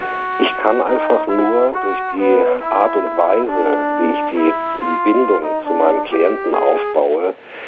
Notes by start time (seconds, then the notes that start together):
0.00 F#4
0.86 D#4
1.28 E4
1.74 F#4
2.17 B3
2.59 E4
3.47 D4
4.36 E4
4.80 F4
5.42 D#4
5.64 D4
6.11 G4
6.53 G#4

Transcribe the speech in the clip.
Ich kann einfach nur durch die Art und Weise, wie ich die Bindung zu meinem Klienten aufbaue,